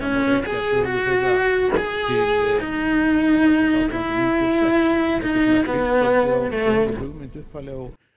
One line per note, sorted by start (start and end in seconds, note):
0.00 0.43 C#4
0.45 0.84 G#4
0.84 1.71 F#4
1.76 2.59 G#4
2.59 3.89 D#4
3.91 5.21 E4
5.21 5.64 D#4
5.66 6.51 B3
6.51 6.94 A3